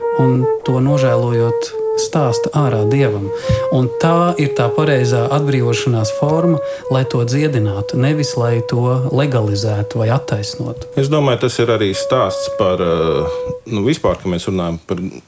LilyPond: \new Staff \with { instrumentName = "horn" } { \time 4/4 \tempo 4 = 141 ais'4 a'8 ais'8 c''4 ais'4 | a'4 ais'4 gis'4. ais'8 | c''4 ais'4 gis'2~ | gis'2 cis''2 |
b'8 ais'8 b'2.~ | b'1~ | b'1 | cis''2 b'2 | }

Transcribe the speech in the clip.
Un to nožēlojot, stāsta ārā dievam. Un tā ir tā pareizā atbrīvošanās forma, lai to dziedinātu, nevis lai to legalizētu vai attaisnotu. Es domāju, tas ir arī stāsts par, eh, nu, vispār, kad mēs runājam par